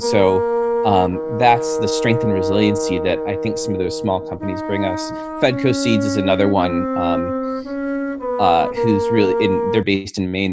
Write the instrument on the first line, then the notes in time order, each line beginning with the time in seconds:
bassoon
0.00 A#3
1.11 D#3
4.39 D#4
5.47 C#4
6.56 C4
7.63 C#4
8.19 B3
8.74 A#3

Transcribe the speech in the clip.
So um, that's the strength and resiliency that I think some of those small companies bring us. Fedco Seeds is another one um, uh, who's really in. They're based in Maine.